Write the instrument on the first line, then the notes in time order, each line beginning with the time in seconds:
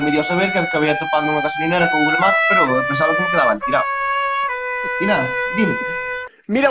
trumpet
0.00 F#5
0.86 G5
1.78 F#5
2.21 E5
2.67 D5
3.61 C#5
4.48 B4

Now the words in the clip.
me dio a saber que acabei atopando unha gasolinera con Google Maps, pero pensaba que me quedaba ali tirado. E nada, dime. Mira